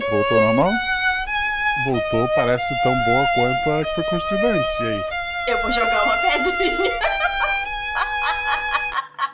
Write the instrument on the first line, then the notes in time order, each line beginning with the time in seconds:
violin
0.00 C#5
0.65 F#5
1.26 G#5
1.93 D#5
2.56 F5
3.83 D#5
5.10 F5
7.02 G5
7.65 G#5